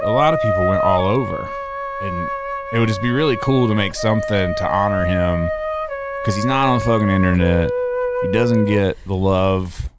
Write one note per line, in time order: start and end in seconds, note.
0.00 0.97 D#5
0.97 3.93 C#5
3.95 5.88 D#5
5.88 7.36 C#5
7.38 8.86 B4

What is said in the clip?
a lot of people went all over. And it would just be really cool to make something to honor him because he's not on the fucking internet. He doesn't get the love